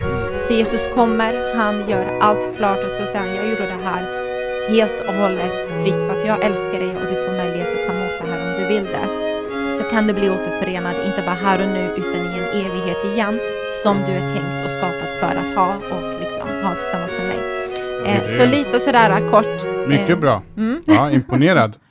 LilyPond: <<
  \new Staff \with { instrumentName = "violin" } { \time 4/4 \tempo 4 = 95 cis''2 dis''4 b'4 | dis''4 fis''4 dis''2 | e''8 dis''8 cis''2 dis''4 | f''4 fis''4 dis''4 f''8 fis''8 |
gis''4 fis''2 f''4 | dis''2 f''2~ | f''4 dis''4 e''4 fis''8 e''8 | dis''4 e''8 dis''8 cis''2 | }
  \new Staff \with { instrumentName = "clarinet" } { \time 4/4 ais'8 b'8 cis''8 ais'8 b'4 fis'4 | b'4 cis''4 b'2~ | b'2 ais'4 b'4~ | b'4 ais'4 gis'2~ |
gis'4 cis''4 gis'4. cis''8~ | cis''4 c''4 cis''2~ | cis''4 dis''4 cis''2 | b'2. ais'4 | }
  \new Staff \with { instrumentName = "horn" } { \time 4/4 fis'2. dis'4 | fis'1 | e'8 fis'8 gis'4 fis'2 | gis'4 cis'4 dis'4 cis'4 |
dis'4 cis'4 dis'4 f'8 fis'16 gis'16 | ais'4 gis'2.~ | gis'2. fis'4~ | fis'4 e'8 fis'8 gis'4 fis'8 e'8 | }
  \new Staff \with { instrumentName = "double bass" } { \time 4/4 fis8 gis8 ais8 fis8 b4 b,4 | b4 ais4 b4. ais8 | gis8 fis8 e4 fis4 b4 | ais8 gis8 ais4 c'4 cis'4 |
c'4 ais4 c'4 cis'8 ais8 | fis4 gis4 cis2 | cis'4 c'4 cis'8 b8 ais4 | b8 ais8 gis8 fis8 e4 fis4 | }
>>